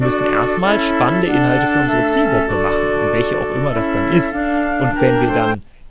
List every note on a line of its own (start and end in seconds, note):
0.00 0.61 D4
0.00 0.61 F#4
0.00 4.94 A4
0.00 0.62 D5
0.61 1.23 C#4
0.61 1.26 E4
0.61 1.25 E5
1.23 1.85 D4
1.23 2.19 D4
1.23 1.87 F#5
1.86 2.48 A3
1.86 2.47 E5
2.19 2.47 C#4
2.47 3.71 D3
2.47 3.71 F#4
2.47 3.70 D5
3.70 4.32 C#4
3.70 4.32 E4
3.70 4.31 E5
4.31 4.94 D4
4.31 5.54 D4
4.31 4.93 F5
4.94 5.24 A#3
4.94 5.25 A#4
4.94 5.54 G5
5.24 5.54 A3
5.24 5.54 C5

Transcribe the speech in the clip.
müssen erstmal spannende Inhalte für unsere Zielgruppe machen und welche auch immer das dann ist. Und wenn wir dann